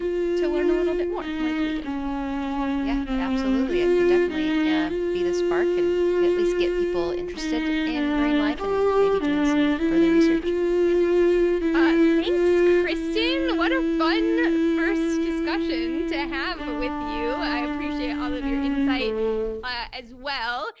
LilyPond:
\new Staff \with { instrumentName = "viola" } { \time 4/4 \tempo 4 = 98 f'2 dis'4 cis'4~ | cis'4 c'4 f'4 dis'4 | f'1 | dis'4 d'4 g'4 d'4 |
e'4 f'2 e'4 | f'4 e'2.~ | e'2. d'4~ | d'2 cis'4 a4 | }